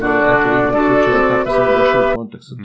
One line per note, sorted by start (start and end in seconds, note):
0.00 0.72 D3
0.00 0.73 D4
0.00 0.72 F#4
0.00 1.45 D5
0.72 1.08 D4
0.72 1.46 F#4
0.72 1.45 A4
1.09 1.45 C4
1.45 2.16 B3
1.45 2.16 G4
1.45 2.16 B4
1.45 2.16 E5